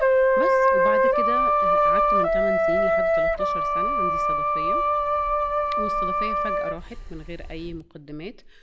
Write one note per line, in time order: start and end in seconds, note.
0.00 1.12 C5
1.12 2.23 D5
2.23 3.37 E5
3.37 6.77 D5